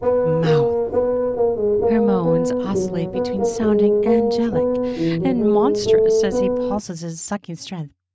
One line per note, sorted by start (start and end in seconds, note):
0.01 0.45 B3
0.45 0.90 A#3
0.92 1.36 B3
1.36 1.56 A#3
1.56 1.78 G#3
1.81 2.23 A#3
2.23 2.68 B3
2.72 3.14 F#3
3.14 3.36 B3
3.39 3.61 A#3
3.62 4.05 G#3
4.05 4.50 A#3
4.52 4.96 B3
4.96 5.19 E3
5.19 5.38 F#3
5.38 5.83 G#3
5.85 6.30 A3
6.31 6.76 B3